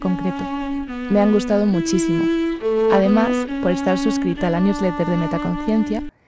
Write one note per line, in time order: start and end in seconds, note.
0.00 0.87 C#4
0.87 1.72 B3
1.72 2.59 E4
2.61 3.02 A3
3.02 3.46 B3
3.47 4.34 C#4
4.37 6.09 D4